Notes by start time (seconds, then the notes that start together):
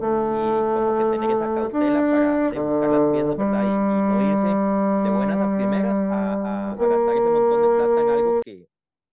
0.00 A3
1.72 D4
2.54 D3
3.36 G3
6.78 A#3